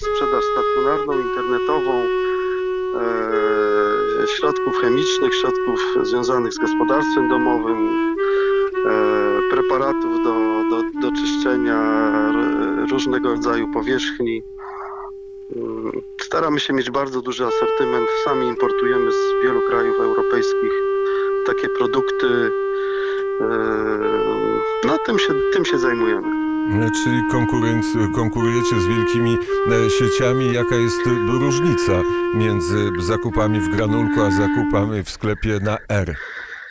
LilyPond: \new Staff \with { instrumentName = "clarinet" } { \time 4/4 \tempo 4 = 55 gis'4 fis'2 gis'4 | fis'2 dis'4 e'8 g'8 | fis'4 e'4 d'2~ | d'4 g'2. |
a'4 g'2.~ | g'2 a'4 g'8 f'8 | dis'2 f'4 g'4 | f'2~ f'8 dis'8 d'4 | }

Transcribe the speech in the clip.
sprzedaż stacjonarną, internetową, e, środków chemicznych, środków związanych z gospodarstwem domowym, e, preparatów do, do, do czyszczenia różnego rodzaju powierzchni. Mm, staramy się mieć bardzo duży asortyment. Sami importujemy z wielu krajów europejskich takie produkty. E, no, tym się, tym się zajmujemy. Czyli konkurujecie z wielkimi e, sieciami. Jaka jest różnica między zakupami w granulku, a zakupami w sklepie na R?